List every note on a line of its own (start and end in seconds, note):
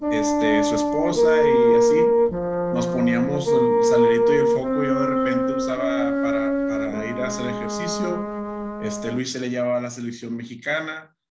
0.00 1.14 D4
1.14 2.29 A#3
2.29 3.44 F3
3.44 4.59 A#3
4.60 5.75 C4
5.75 6.90 C#4
6.90 9.19 G#3